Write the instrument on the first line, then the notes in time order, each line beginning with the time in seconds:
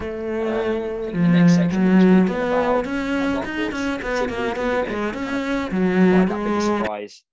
cello
0.00 A3
1.13 F3
1.71 F#3
2.27 B3
2.84 C#4
3.44 D#4
3.71 C#4
4.02 B3
4.28 A#3
4.56 B3
4.88 G#3
5.13 C#4
5.71 F#3
6.27 G#3